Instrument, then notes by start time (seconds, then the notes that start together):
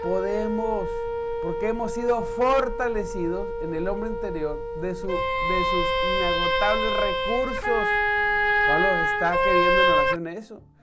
oboe
0.00 A#4
5.07 C5
7.62 G#4
9.31 C5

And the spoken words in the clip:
Podemos, porque hemos sido fortalecidos en el hombre interior de, su, de sus inagotables recursos. Pablo está queriendo en oración eso.